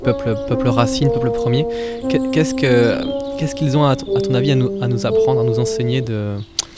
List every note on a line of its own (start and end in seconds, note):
0.02 0.51 C#4
0.51 1.01 C4
1.01 2.02 A#3
2.02 3.03 C4
3.04 4.06 C#4
4.06 5.08 G3
5.08 6.08 A3